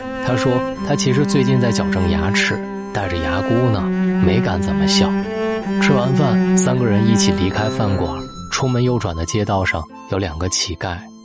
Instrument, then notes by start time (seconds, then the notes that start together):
cello
0.00 C4
0.77 G3
3.02 C4
3.77 F#3
4.49 G3
5.23 A3
5.65 G3
6.02 F#3
6.75 G3
7.52 C3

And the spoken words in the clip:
他说：“他其实最近在矫正牙齿，戴着牙箍呢，没敢怎么笑。”吃完饭，三个人一起离开饭馆。出门右转的街道上有两个乞丐，